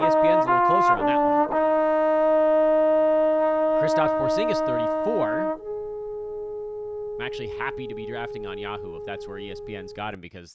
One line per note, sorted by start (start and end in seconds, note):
0.00 0.47 D#4
0.47 0.98 F4
0.98 1.49 D4
1.51 5.57 D#4
5.57 10.15 G#4